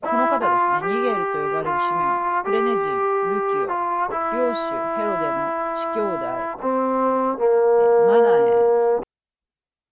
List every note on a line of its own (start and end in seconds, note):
0.03 0.41 E4
0.41 0.81 F4
0.81 1.64 G4
1.65 2.44 F4
2.44 3.68 G4
3.68 4.09 F4
4.11 6.58 E4
6.61 7.37 C4
7.37 9.02 A#3